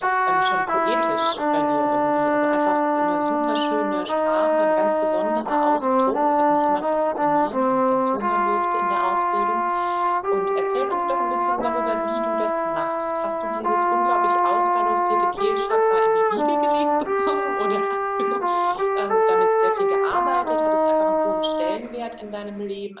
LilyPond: \new Staff \with { instrumentName = "trombone" } { \time 4/4 \tempo 4 = 88 fis'4 e'4 d'2~ | d'2 dis'2 | d'8 c'8 d'4 dis'8 d'8 c'4 | f'2. g'4 |
f'4 e'2. | f'2~ f'8 g'8 a'4 | d'4 g'2 f'8 g'8 | a'4 g'8 f'8 dis'2 | }